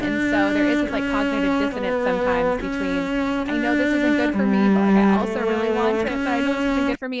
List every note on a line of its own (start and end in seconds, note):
0.00 0.87 D4
0.89 1.72 C#4
1.72 2.58 B3
2.60 3.46 C#4
3.46 4.33 D4
4.33 5.20 G3
5.20 6.07 A3
6.08 6.94 C#4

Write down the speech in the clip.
And so there is this like cognitive dissonance sometimes between I know this isn't good for me but like I also really want it but I know this isn't good for me.